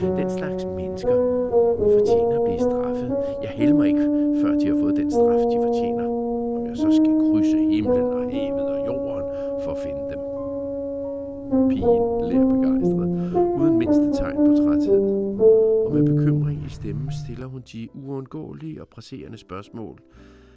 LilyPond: \new Staff \with { instrumentName = "tuba" } { \time 4/4 \tempo 4 = 117 fis2 b4 ais8 gis8 | ais4 b4 cis'4 d'4~ | d'2 ais2~ | ais4~ ais16 dis'2 b8.~ |
b16 cis'2.~ cis'8.~ | cis'2~ cis'8 c'8 ais4 | c'4 f4 f'8 e'8 d'8 cis'8 | d'4 g4 a4 d4 | }